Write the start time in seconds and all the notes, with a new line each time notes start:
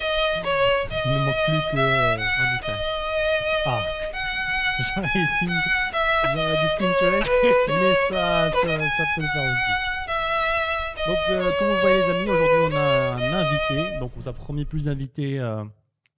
0.00 D#5
0.44 C#5
0.90 D#5
1.75 E5
2.17 F#5
2.62 D#5
4.12 F#5
5.03 G#5
5.48 F#5
5.92 E5
6.35 D#5
6.80 C#5
7.24 B4
7.67 C#5
8.12 D#5
8.53 B4
8.67 D#5
8.79 G#5
9.19 F#5
10.07 E5
10.96 D#5
11.39 C#5
12.26 B4
12.70 C#5
13.17 D#5